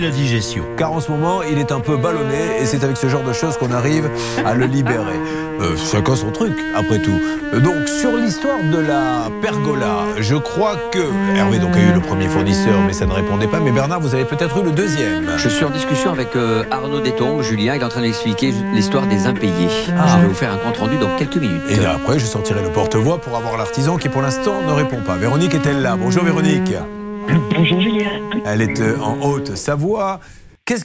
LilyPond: \new Staff \with { instrumentName = "cello" } { \time 4/4 \tempo 4 = 65 ais,4 ais4 a4 ais4 | ais,4 dis2 dis'4 | d'4 dis'4 gis4 ais4 | g8 f8 dis8 g8 gis4 ais4 |
dis'8 d'8 c'8 ais8 a4 ais4 | g4 a8 f8 ais8 c'8 cis'4 | a4 ais4 c'4 cis'4 | fis4 gis2 cis4 | }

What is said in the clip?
la digestion. car en ce moment, il est un peu ballonné et c'est avec ce genre de choses qu'on arrive à le libérer. Euh, chacun son truc, après tout. Donc, sur l'histoire de la pergola, je crois que Hervé donc, a eu le premier fournisseur, mais ça ne répondait pas. Mais Bernard, vous avez peut-être eu le deuxième. Je suis en discussion avec euh, Arnaud Détombe, Julien. Il est en train d'expliquer l'histoire des impayés. Ah. Je vais vous faire un compte rendu dans quelques minutes. Et après, je sortirai le porte-voix pour avoir l'artisan qui, pour l'instant, ne répond pas. Véronique est-elle là? Bonjour Véronique. Bonjour Julien. Elle est euh, en Haute-Savoie. Qu'est-ce